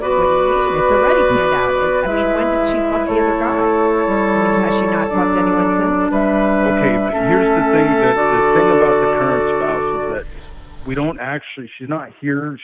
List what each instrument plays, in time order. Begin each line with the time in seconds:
0.00 bassoon B3, clarinet F#4, oboe B4, flute D5
2.04 bassoon G#3, clarinet E4, flute E5
3.06 bassoon A3, oboe A4, flute C#5
4.07 bassoon G3
5.08 bassoon F#3, clarinet D4, flute D5
6.10 bassoon G3, oboe B4, flute E5
7.12 bassoon A3, clarinet C#4, oboe A4
8.14 bassoon D3, clarinet F#4, flute D5